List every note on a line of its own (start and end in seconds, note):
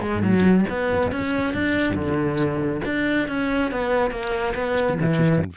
0.00 0.22 G#3
0.22 0.65 F#3
0.69 1.11 B3
1.11 1.53 C#4
1.53 1.94 D4
1.94 2.81 D3
2.84 3.28 D4
3.28 3.71 C#4
3.71 4.10 B3
4.10 4.54 A#3
4.54 4.98 B3
5.00 5.43 E3